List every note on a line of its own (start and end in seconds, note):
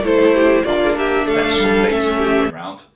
0.00 0.62 A3
0.00 0.65 E4
0.00 0.35 A4
0.00 0.64 C5
0.35 0.65 G4
0.64 1.26 A#3
0.64 1.88 D4
0.64 0.96 F4
0.64 0.95 D5
0.97 1.27 G4
0.97 1.28 E5
1.26 1.57 A3
1.26 2.18 A4
1.26 1.90 F5
1.59 1.89 G3
1.88 2.50 A3
1.88 2.50 C#4
1.88 2.50 E5
2.18 2.48 G4